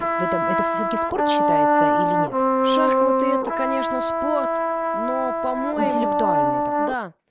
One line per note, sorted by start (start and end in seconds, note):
0.00 1.14 E4
1.16 2.30 D4
2.30 3.46 C4
3.48 5.76 E4
5.76 6.91 D4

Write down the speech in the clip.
в этом. Это все-таки спорт считается или нет? Шахматы это, конечно, спорт, но, по-моему... Интеллектуальный так. Да.